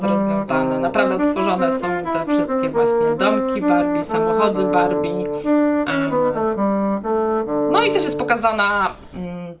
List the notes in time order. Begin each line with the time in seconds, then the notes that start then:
0.00 G3
0.46 C3
0.93 C4
1.17 D4
1.35 E4
1.57 C4
1.80 F4
2.04 E4
2.26 D4
2.47 C4
2.73 A#3
3.16 C4
3.59 D4
4.08 A3
4.52 D3
5.43 D4
5.87 C#4
6.09 B3
6.34 A3
6.55 G3
7.02 A3
7.45 D3